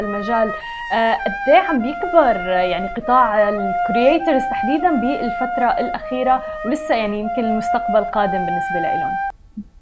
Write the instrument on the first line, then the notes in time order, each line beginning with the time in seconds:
flute
0.00 D#5
0.59 A#5
1.18 G5
1.78 F5
3.00 D#5
3.57 F5
4.18 G5
4.77 F5
5.98 D#5
7.21 F5
8.11 G5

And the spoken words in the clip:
المجال. آه، قد إيه عم بيكبر يعني قطاع ال creators تحديدا بالفترة الأخيرة؟ ولسه يعني يمكن المستقبل قادم بالنسبة لهم